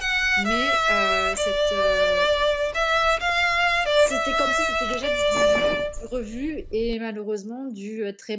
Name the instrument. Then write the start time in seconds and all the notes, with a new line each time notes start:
violin
0.00 F#5
0.44 E5
1.36 D5
2.74 E5
3.20 F5
3.85 D5
4.10 E5
5.02 D5